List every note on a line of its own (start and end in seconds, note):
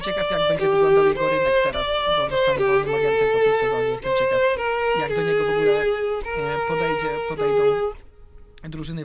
0.00 0.57 D5
0.59 1.15 G4
1.15 1.72 C5
1.72 2.29 D5
2.29 2.57 C5
2.57 2.85 G4
2.85 3.99 A4
4.03 4.56 C5
4.56 5.08 A#4
5.08 6.22 G#4
6.24 7.36 A#4
7.36 7.92 G#4